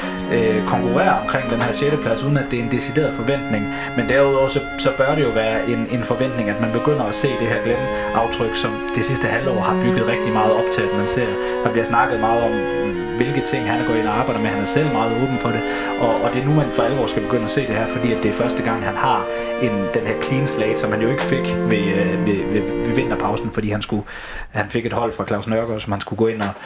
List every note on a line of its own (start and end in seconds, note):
0.00 1.18 F#3
0.00 1.18 C#4
0.00 1.18 A#4
0.00 2.33 D#5
1.18 2.36 G#3
1.18 2.35 C4
1.18 7.06 G#4
2.33 4.70 C#3
2.33 5.87 C#4
2.33 5.86 F5
4.70 5.87 C#4
5.87 7.04 C4
5.87 8.23 D#4
5.87 7.06 D#5
7.04 8.22 G#3
7.04 8.21 C5
7.04 9.41 G#5
8.21 9.41 C#4
8.21 9.41 F4
8.21 12.33 C#5
9.41 10.00 F#3
9.41 11.75 F#4
9.41 11.75 A#5
10.00 10.59 G#3
10.60 11.18 A#3
11.19 11.75 B3
11.75 12.93 C#4
11.75 13.51 F4
11.75 12.93 G#5
12.37 12.93 B4
12.93 14.11 D#4
12.93 15.27 A#4
12.93 14.12 F#5
13.52 14.11 D#4
14.11 15.26 A#3
14.11 15.30 C#4
14.11 16.47 F5
15.26 16.44 B3
15.26 16.46 D4
15.26 15.86 G#4
15.86 17.63 G4
16.46 17.65 C4
16.46 17.63 D#4
16.46 18.81 D#5
17.64 18.82 A3
17.64 18.82 C4
17.64 20.00 F4
18.81 20.00 A#3
18.81 21.17 A#3
18.81 19.98 D5
20.00 21.17 D#3
20.00 21.18 G4
20.00 22.35 C5
21.17 22.36 F3
21.17 22.35 A3
21.17 21.76 F4
21.76 22.35 D#4
22.35 23.55 A#2
22.35 23.54 F3
22.35 23.53 D4
22.35 23.52 A#4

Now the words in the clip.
øh, konkurrere omkring den her 6. plads, uden at det er en decideret forventning. Men derudover, så, så bør det jo være en, en forventning, at man begynder at se det her Glenn-aftryk, som det sidste halvår har bygget rigtig meget op til, at man ser. Der bliver snakket meget om, hvilke ting han er gået ind og arbejder med. Han er selv meget åben for det. Og, og det er nu, man for alvor skal begynde at se det her, fordi at det er første gang, han har en, den her clean slate, som han jo ikke fik ved, øh, ved, ved, ved vinterpausen, fordi han, skulle, han fik et hold fra Claus Nørgaard, som han skulle gå ind og,